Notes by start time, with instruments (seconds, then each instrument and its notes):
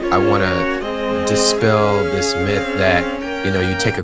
0.00 cello A#3 C#4, viola F4, violin C#5
0.42 viola C#4, cello F#4
0.80 cello G#3 C4, viola G#4, violin D#5
1.58 cello C#4, violin F5
2.40 cello C4
3.21 cello A#3, viola A#4, violin G5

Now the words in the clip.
I want to dispel this myth that you know you take a